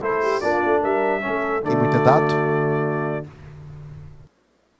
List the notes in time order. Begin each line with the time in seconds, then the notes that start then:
0.00 A3 E4 A4 C5
0.22 G4
0.40 A#3 D4 F4 D5
0.65 A3
0.80 G3 A#4 E5
1.21 C#4 A4
1.27 A3
1.61 D3 A3 F#4 D5